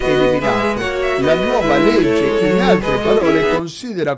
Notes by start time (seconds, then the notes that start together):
0.00 B3 F#4 B4 D#5
0.40 G#3 G#4 E5
0.76 A#3 F#4 C#5 F#5
1.02 E5
1.21 B3 B4 D#5
1.45 A3
1.60 G#3 E4 E5
2.01 A3 A4 C#5
2.23 G#3
2.41 F#3 F#4
2.62 A4 C#5
2.80 G#3 G#4 B4 D#5
3.01 F#4 A4
3.20 C#4 E4 G#4 E5
3.42 B3 D#4